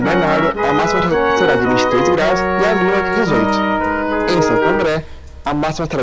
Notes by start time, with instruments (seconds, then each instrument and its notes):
0.00 bassoon F#3, saxophone C#4, trumpet A#4, oboe F#5
0.27 oboe E5
0.53 bassoon G#3, saxophone G#4, trumpet B4, oboe D#5
0.83 oboe E5
1.09 bassoon A#3, saxophone C#4, trumpet C#5, oboe F#5
1.36 trumpet F#4
1.62 bassoon B3, saxophone D#4, oboe D#5
1.89 saxophone F4, trumpet G#4
2.18 bassoon F#3, saxophone F#4, trumpet A#4, oboe C#5
3.24 bassoon G3, saxophone D#4, oboe D#5
3.79 bassoon G#3, oboe B4
4.10 trumpet G#4
4.35 bassoon D#3, oboe A#4
4.60 trumpet G4